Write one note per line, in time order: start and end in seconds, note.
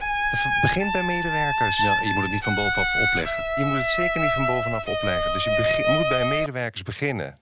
0.00 0.79 G#5
0.79 2.41 A5
2.41 3.22 F#5
3.24 4.86 E5
4.86 6.46 D#5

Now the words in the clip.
Het begint bij medewerkers. Ja, je moet het niet van bovenaf opleggen. Je moet het zeker niet van bovenaf opleggen. Dus je begin- moet bij medewerkers beginnen.